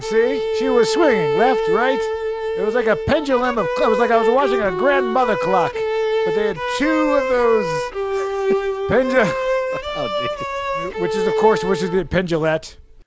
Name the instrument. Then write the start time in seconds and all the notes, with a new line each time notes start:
violin
0.00 A4
3.29 B4
3.43 C#5
3.57 B4
4.11 A4
4.40 G4
4.65 F#4
5.18 B4
5.72 A4
6.55 B4
6.81 C5
7.37 B4
7.92 G4
9.01 C5
9.82 D5
10.36 C#5
10.93 A4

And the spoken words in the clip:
See, she was swinging left, right. It was like a pendulum of. It was like I was watching a grandmother clock, but they had two of those pendulum, Oh, jeez. which is of course, which is the pendulette,